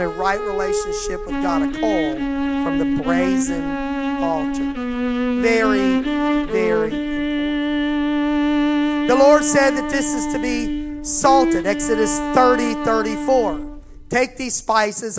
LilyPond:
\new Staff \with { instrumentName = "viola" } { \time 4/4 \tempo 4 = 139 gis'2. cis'4 | dis'4 cis'2 c'4 | cis'2. b4~ | b4 c'4 d'4 a4 |
d'1~ | d'1~ | d'2 e'4 d'4~ | d'1 | }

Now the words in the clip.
a right relationship with God, a coal from the brazen altar. Very, very important. The Lord said that this is to be salted. Exodus 30, 34. Take these spices.